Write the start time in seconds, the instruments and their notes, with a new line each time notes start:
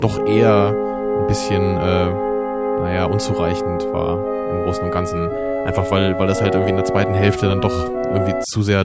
0.00 tuba G#3, horn C4, saxophone G#4, flute G#4
4.23 flute D#5
5.28 horn C#4, tuba C#4, flute E5
6.32 tuba A#3, saxophone F#4
7.36 horn B3, flute D#5
7.42 tuba B3
7.93 horn C#4, flute E5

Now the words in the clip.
doch eher ein bisschen, äh, naja, unzureichend war im Großen und Ganzen. Einfach weil, weil das halt irgendwie in der zweiten Hälfte dann doch irgendwie zu sehr